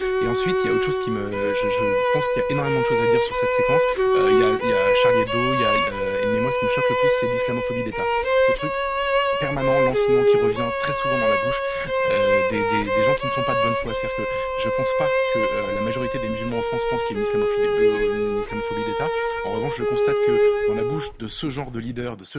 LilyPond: \new Staff \with { instrumentName = "violin" } { \time 4/4 \tempo 4 = 91 fis'2 b'2 | ais'4 b'4 fis'4 b'4 | cis''4 b'2. | ais'8 c''8 cis''4. c''8 gis'4 |
cis''2 c''4 ais'8 c''8 | cis''4 c''2.~ | c''4 ais'4 gis'2 | ais'2 gis'2 | }